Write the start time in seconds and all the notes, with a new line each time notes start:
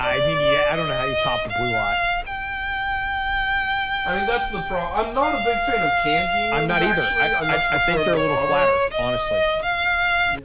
0.02 D5
0.73 D#5
1.49 F5
2.26 G5
5.21 F5
6.68 G5
7.41 F5
7.96 D#5
8.16 C#5
8.91 D#5
9.62 F5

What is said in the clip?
I mean, yeah, I don't know how you top the blue lot. I mean, that's the problem. I'm not a big fan of canned Yuenglings, I'm not either. Actually. I, I, I, think they're a little bottle. flatter, honestly. Yeah,